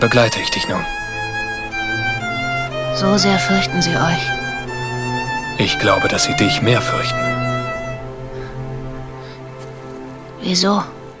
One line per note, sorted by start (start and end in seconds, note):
0.00 0.22 G#5
0.22 0.71 A#5
0.74 1.70 G#5
1.70 2.20 G5
2.20 2.69 F5
2.70 3.19 D#5
3.19 3.68 F5
3.68 4.66 G5
4.67 5.66 A5
5.66 6.15 G5
6.17 6.62 F5
6.62 8.10 E5